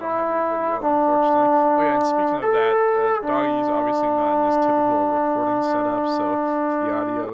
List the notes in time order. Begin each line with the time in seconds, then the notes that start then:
0.00 E4
0.81 D4
2.42 A4
3.22 D4